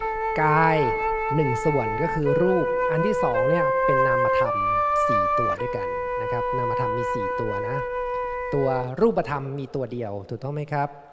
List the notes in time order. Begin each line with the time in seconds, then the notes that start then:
0.00 A4
2.24 B4
3.34 C5
4.44 D5
5.57 B4